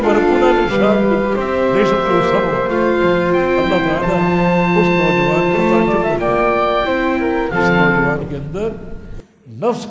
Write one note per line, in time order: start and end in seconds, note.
0.00 0.67 D4
0.00 0.69 F4
0.00 0.69 A4
0.00 1.35 F5
0.67 1.34 G3
0.67 2.68 G4
0.67 1.35 B4
1.35 2.04 C4
1.35 5.85 C5
1.35 2.69 E5
2.04 2.68 A#3
2.68 3.02 A3
2.68 3.65 F4
2.68 3.33 F5
3.02 3.35 F3
3.33 4.01 C4
3.33 3.99 G5
3.65 3.99 E4
4.02 5.52 F3
4.02 6.84 F4
4.02 6.18 A5
5.53 6.18 A3
5.86 6.03 D5
6.03 6.20 E5
6.18 6.84 A#3
6.18 6.86 D5
6.18 7.50 G5
6.84 7.50 C4
6.84 7.51 E4
6.84 7.19 C5
7.19 7.53 A#4
7.50 8.18 F3
7.50 8.20 C4
7.50 8.20 A4
7.50 8.17 F5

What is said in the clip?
مربونا من شاب بن لئی سط ہوا اللہ تعالیٰ اس نوجوان پر تعجب کرتا ہے۔ جس نوجوان کے اندر نفس